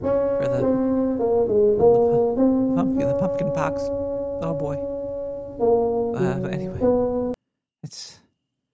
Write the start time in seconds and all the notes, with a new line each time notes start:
0.02 C#4
0.60 C4
1.19 A#3
1.48 G#3
1.79 A#3
2.36 C4
2.95 C#4
5.59 A#3
6.17 F#3
6.80 B3